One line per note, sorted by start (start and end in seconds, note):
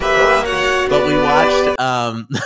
0.00 0.85 A#3
0.00 0.44 G4
0.00 0.43 B4
0.00 0.45 E5
0.44 1.32 F#4
0.44 0.89 C#5
0.44 0.89 F#5
0.88 1.76 B3
0.88 1.76 B4
0.88 1.76 D5
1.33 1.76 G4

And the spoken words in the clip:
little Go while. off, but we watched um